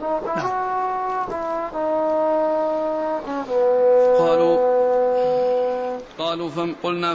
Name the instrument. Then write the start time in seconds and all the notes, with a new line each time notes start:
trombone
0.00 D#4
0.25 E4
0.42 F#4
1.30 E4
1.72 D#4
3.25 C#4
3.46 B3